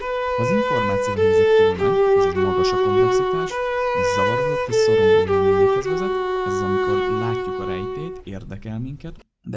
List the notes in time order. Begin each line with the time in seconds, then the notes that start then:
0.00 B4
1.16 A4
1.79 G4
2.35 F#4
3.50 B4
4.70 A4
5.27 G4
5.84 F#4